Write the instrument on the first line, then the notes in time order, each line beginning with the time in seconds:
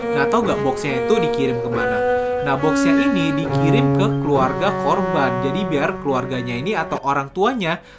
double bass
0.00 A#3
0.46 G#3
0.87 A#3
1.77 B3
2.58 C#4
3.48 C#3
4.37 F#3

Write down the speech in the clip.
Nah, tau gak boxnya itu dikirim ke mana? Nah, boxnya ini dikirim ke keluarga korban. Jadi biar keluarganya ini atau orang tuanya